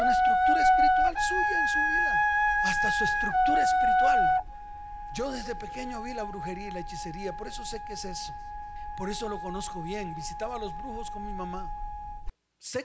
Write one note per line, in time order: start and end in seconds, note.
0.00 1.09 F#5
1.15 3.31 G#5
3.31 4.38 F#5
4.38 12.29 G#5